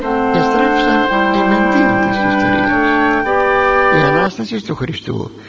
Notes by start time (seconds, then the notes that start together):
0.00 A3 C4 C5 F#5
0.55 D4
1.08 G3 E4 G5
2.14 D4 B4
2.67 A3 C#5
3.24 B3 G4 D5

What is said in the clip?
εστράφησαν εναντίον της ιστορίας. Η Ανάσταση του Χριστού